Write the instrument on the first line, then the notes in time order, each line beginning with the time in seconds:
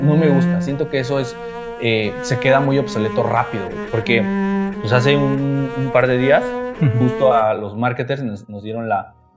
cello
0.00 F3
0.70 A#3
2.03 B3
2.69 G#3
3.37 A#3
3.71 G#3
3.88 A#3
4.05 G3
4.73 G#3
5.38 A#3
6.06 B3
6.78 A3